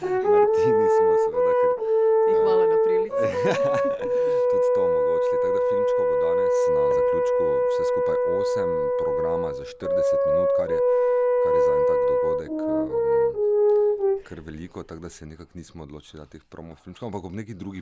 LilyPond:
\new Staff \with { instrumentName = "horn" } { \time 4/4 \tempo 4 = 135 fis'8 gis'8 a'2 b'4 | a'2. cis''8 b'8 | cis''4 b'2.~ | b'1~ |
b'1~ | b'2 cis''2 | b'1 | dis'4 ais'4 gis'4. g'8 | }